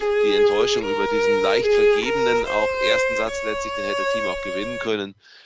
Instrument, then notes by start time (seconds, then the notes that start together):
violin
0.00 G#4
0.81 A#4
1.62 G#4
2.04 A#4
2.45 C5
3.27 C#5